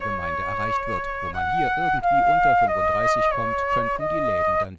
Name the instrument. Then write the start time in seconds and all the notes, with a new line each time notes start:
flute
0.00 C#5
1.33 F#5
2.01 F5
2.67 D#5
3.31 C#5
3.98 D#5